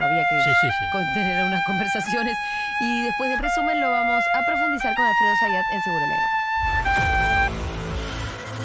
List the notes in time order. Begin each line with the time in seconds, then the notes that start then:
0.00 F5
0.68 G5
2.05 G#5
3.42 F5
4.79 G5
4.96 A#5
5.47 A5
6.84 G5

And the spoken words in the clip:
Había que Sí, sí, sí. con- tener unas conversaciones. Y después del resumen lo vamos a profundizar con Alfredo Zayat en Seguro La Habana.